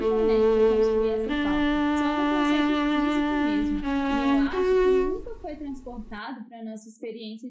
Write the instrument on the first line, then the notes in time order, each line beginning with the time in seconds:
viola
0.00 A3
1.29 D4
3.83 C#4
4.52 F#4